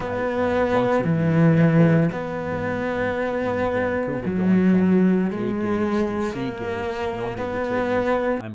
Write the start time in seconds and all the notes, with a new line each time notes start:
0.00 B3
1.04 E3
2.11 B3
4.25 F#3
5.30 G#3
6.33 A#3
7.37 B3